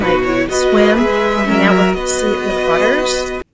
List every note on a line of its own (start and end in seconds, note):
0.00 0.46 B2
0.00 0.24 D#4
0.00 0.47 F#4
0.00 0.22 B4
0.24 0.49 E4
0.24 0.48 C#5
0.48 0.72 B3
0.48 0.95 F#4
0.48 1.47 B4
0.48 0.96 D#5
0.72 0.97 A#3
0.95 1.47 G#3
0.95 1.44 G#4
0.95 1.93 E5
1.44 1.93 F#3
1.44 1.68 C#4
1.44 1.95 A#4
1.72 3.42 F#4
1.93 3.40 B3
1.93 3.42 B4
1.93 3.40 D#5